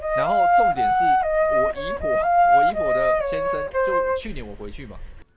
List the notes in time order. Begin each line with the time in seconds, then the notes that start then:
0.00 D#5
0.23 F5
0.74 F#5
1.22 D#5
1.74 C#5
2.00 D#5
2.22 F5
2.73 D#5
3.20 C#5
3.73 C5